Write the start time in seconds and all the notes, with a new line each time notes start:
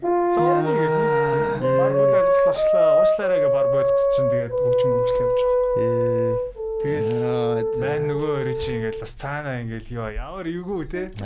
0.02 F4
0.64 A#4
1.60 C5
1.91 C#5
2.55 D#5
3.19 C#5
4.49 B4
6.55 A4